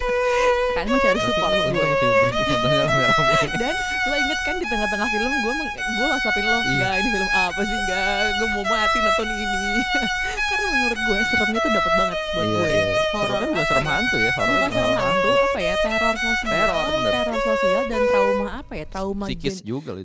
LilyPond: \new Staff \with { instrumentName = "violin" } { \time 4/4 \tempo 4 = 104 b'4. cis''8 dis''4 cis''4 | dis''4 e''4 fis''2 | gis''2 fis''2 | gis''4 fis''2 e''4 |
fis''2 gis''4 fis''4 | e''4 dis''2~ dis''8 e''8 | fis''4 e''8 dis''8 cis''4 dis''8 e''8 | fis''8 e''8 dis''4 cis''4 b'4 | }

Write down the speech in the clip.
kan mau cari Tapi support lu gue untung sih nontonnya rame-rame. dan lo inget kan di tengah-tengah film gue gue whatsappin lo Iya. Gak ini film apa sih Gak gue mau mati nonton ini Karena menurut gue seremnya tuh dapat banget buat Iya, gue iya. Horor bukan serem hantu ya, horor Bukan serem hantu hantu. Apa ya Teror sosial Teror, bener. Teror sosial dan trauma apa ya Trauma Psikis juga itu.